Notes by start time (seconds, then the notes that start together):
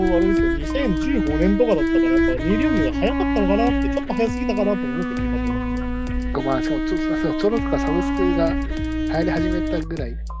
0.00 E4
0.62 D#4
1.77 E4
2.38 D#4
2.92 C#4
4.08 B3
6.38 D#4
7.51 C#4
8.70 D#4